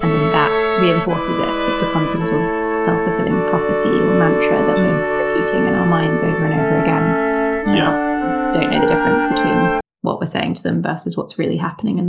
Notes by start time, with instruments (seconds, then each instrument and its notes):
0.00 bassoon A3, clarinet A4, oboe C#5, flute E5
1.07 bassoon G#3, clarinet E4, oboe B4, flute D5
2.18 bassoon A3, oboe A4, flute C#5
3.27 bassoon D3, clarinet F#4, flute D5
6.52 bassoon A3, clarinet C#4, flute E5
7.61 bassoon D4, clarinet D4, flute F#5
8.20 bassoon C4
8.72 bassoon A#3, oboe A#4, flute G5
9.28 bassoon A3, oboe C5